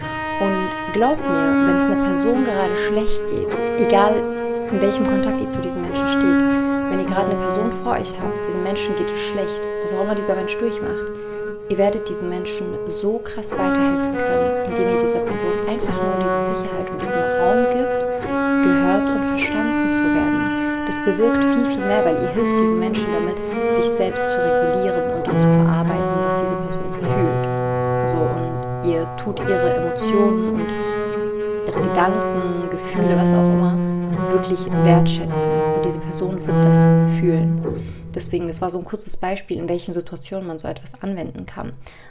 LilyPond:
\new Staff \with { instrumentName = "double bass" } { \time 4/4 \tempo 4 = 51 dis'4 cis'4 gis4 ais4 | c'4 cis'4 fis4 gis4~ | gis2.~ gis8 cis'8 | b8 ais8 gis8 fis4 b4 cis'8~ |
cis'8 d'4. cis'8 b8 a8 gis8 | ais8 b4 e8 fis4 b,4~ | b,4 b8 a8 gis4 fis4 | f4 fis8 e8 dis4 e4 | }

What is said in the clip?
Und glaubt mir, wenn es einer Person gerade schlecht geht, egal in welchem Kontakt ihr zu diesem Menschen steht, wenn ihr gerade eine Person vor euch habt, diesem Menschen geht es schlecht, was auch immer dieser Mensch durchmacht, ihr werdet diesem Menschen so krass weiterhelfen können, indem ihr dieser Person einfach nur diese Sicherheit und diesen Raum gibt, gehört und verstanden zu werden. Das bewirkt viel, viel mehr, weil ihr hilft diesem Menschen damit, sich selbst zu regulieren und das zu verarbeiten, was diese Person fühlt. So, und ihr tut ihre Emotionen und ihre Gedanken, Gefühle, was auch immer, wirklich wertschätzen. Und diese Person wird das fühlen. Deswegen, das war so ein kurzes Beispiel, in welchen Situationen man so etwas anwenden kann.